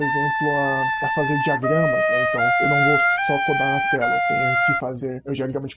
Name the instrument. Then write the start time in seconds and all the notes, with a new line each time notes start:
trumpet
0.00 A5
1.62 D#5
2.37 F5
3.17 G5
4.00 F5